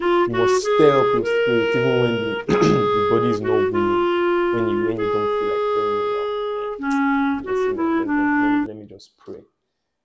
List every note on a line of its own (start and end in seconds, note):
0.00 0.30 F4
0.30 0.61 F#4
0.61 1.21 G#4
1.21 2.45 A#4
2.47 3.40 G#4
3.40 3.71 F#4
3.71 4.95 F4
4.95 6.78 G#4
6.78 7.40 C#4
7.43 7.74 F#4
7.74 8.04 E4
8.04 8.66 D4